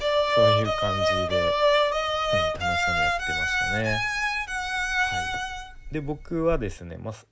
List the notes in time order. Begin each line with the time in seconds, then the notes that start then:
0.00 D5
0.64 D#5
1.30 D5
1.91 D#5
2.60 F5
3.19 F#5
3.84 G#5
4.47 F#5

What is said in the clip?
そういう感じで、うん、楽しそうにやってましたね。はい。で僕はですね、ま